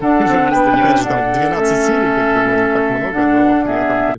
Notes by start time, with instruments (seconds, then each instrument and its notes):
0.00 clarinet D4, bassoon D4, oboe A4, flute F#5
0.27 bassoon C4
0.50 bassoon B3, oboe B4, flute G5
0.78 bassoon C#4
1.01 bassoon D4, oboe A4, flute F#5
1.55 bassoon A3, clarinet C#4, flute E5
3.11 bassoon D4, clarinet D4, flute F#5
3.64 clarinet B3, oboe G#4, flute E5